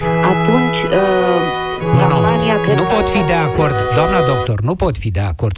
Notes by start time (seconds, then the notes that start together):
0.00 E3 G#4 B4 E5
0.90 B3 F#4 D#5
1.80 E3 G#4 C#5
2.67 F#3 F#4 A#4
3.57 B3 B4 D#5